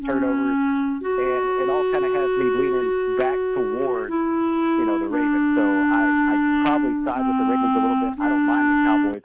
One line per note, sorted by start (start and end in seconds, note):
0.00 1.01 C#4
1.01 4.06 F#4
4.07 5.08 E4
5.08 7.12 D4
7.13 8.15 C4
8.16 9.14 D4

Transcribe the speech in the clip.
turnovers, and it all kind of has me leaning back toward you know the Ravens. So I I probably side with the Ravens a little bit. I don't mind the Cowboys.